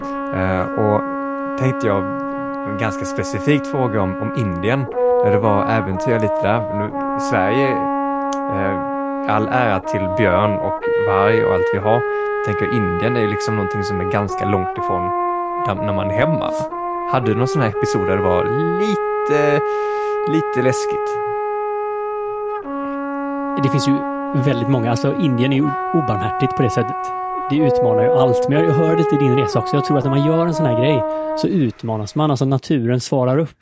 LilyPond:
\new Staff \with { instrumentName = "trombone" } { \time 4/4 \tempo 4 = 61 cis'1~ | cis'4 b8 cis'8 dis'4 cis'4~ | cis'2 dis'4 ais'4 | gis'2~ gis'8 fis'8 f'4 |
dis'4 f'8 g'8 gis'2~ | gis'2. cis'4~ | cis'2 fis'2 | b4 gis'4 fis'8 e'8 dis'4 | }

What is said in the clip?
Uh, och tänkte jag en ganska specifikt fråga om, om Indien, när det var äventyr lite där. Nu, Sverige, uh, all ära till björn och varg och allt vi har. Jag tänker Indien är ju liksom någonting som är ganska långt ifrån när man är hemma. Hade du någon sån här episod där det var lite lite läskigt. Det finns ju väldigt många, alltså Indien är ju obarmhärtigt på det sättet. Det utmanar ju allt, men jag hörde lite i din resa också, jag tror att när man gör en sån här grej så utmanas man, alltså naturen svarar upp.